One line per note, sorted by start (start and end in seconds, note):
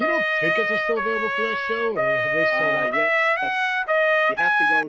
0.00 0.96 D#5
0.96 1.92 C#5
1.96 2.92 D#5
2.92 3.37 E5
3.37 3.85 F#5
3.87 4.35 D#5
4.36 4.83 G#5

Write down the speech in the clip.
you know if tickets are still available for that show, or have they sold Uh, out? yes. You have to go